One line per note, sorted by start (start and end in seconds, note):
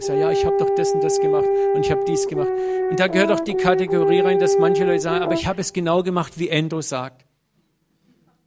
0.00 2.33 G4
2.33 3.09 F#4
3.09 3.48 E4
3.49 3.87 F#4
3.87 5.04 G4
5.08 5.25 F#4
5.25 5.45 E4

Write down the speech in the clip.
sagen, ja, ich habe doch das und das gemacht und ich habe dies gemacht. Und da gehört auch die Kategorie rein, dass manche Leute sagen, aber ich habe es genau gemacht, wie Endo sagt.